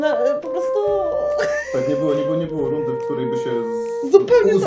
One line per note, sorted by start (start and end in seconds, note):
0.00 0.41 D5
0.43 0.82 C5
0.82 1.64 D5
1.65 2.47 C5
2.47 4.11 A#4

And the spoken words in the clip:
na, po prostu Tak, nie było, nie było, nie było rundy, w której by się z... Zupełnie tak.